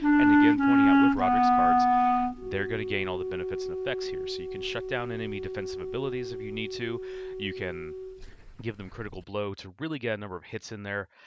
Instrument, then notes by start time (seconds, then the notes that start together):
clarinet
0.00 D4
0.55 C#4
1.17 B3
2.33 F#4